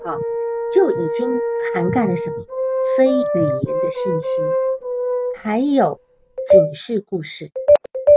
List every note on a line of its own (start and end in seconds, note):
0.00 2.48 A#4
2.48 3.05 C5
3.05 3.63 D5
3.65 3.94 C5
3.94 4.22 B4
4.22 4.80 C5
4.81 5.39 B4